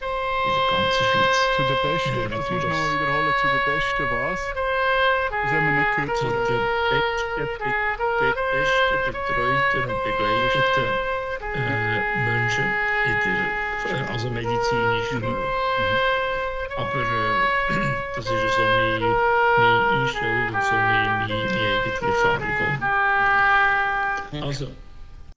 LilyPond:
\new Staff \with { instrumentName = "oboe" } { \time 4/4 \tempo 4 = 79 c''2. cis''4~ | cis''2 c''4 gis'4 | ais'2 gis'8 ais'8 c''4 | cis''4 c''2 gis'4~ |
gis'2. ais'4 | c''2 cis''2 | c''4 ais'4. gis'8 g'4 | c''4 ais'8 gis'8 g'2 | }